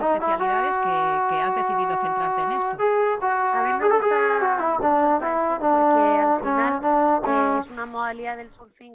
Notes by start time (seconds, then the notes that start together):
0.00 D#4
0.20 E4
0.39 F#4
2.78 G#4
3.21 F#4
3.81 G#4
3.90 A4
4.01 G#4
4.41 F#4
4.58 E4
4.81 D4
5.21 E4
5.60 D4
6.43 C#4
6.81 D4
7.25 C#4